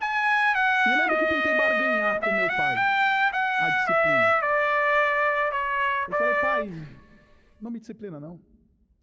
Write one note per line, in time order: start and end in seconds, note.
0.00 0.55 G#5
0.55 1.08 F#5
1.08 2.19 D#5
2.21 2.49 E5
2.49 2.76 F#5
2.76 3.31 G5
3.32 3.87 F#5
3.87 4.41 E5
4.41 5.51 D5
5.51 6.07 C#5
6.11 6.67 D5